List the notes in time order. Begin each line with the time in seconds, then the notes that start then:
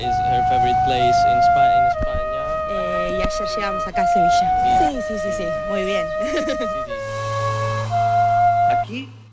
0.00 F#5
0.98 F5
1.93 D#5
3.93 F5
4.40 F#5
4.93 D#5
6.87 C#5
7.89 F5